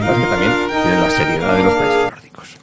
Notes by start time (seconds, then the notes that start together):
0.00 D#4 F4 A#4 F5
0.36 D4
0.67 D#4 G5
1.40 A#3 D4 F5
1.76 G#4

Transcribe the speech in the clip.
Es que también tienen la seriedad de los países nórdicos.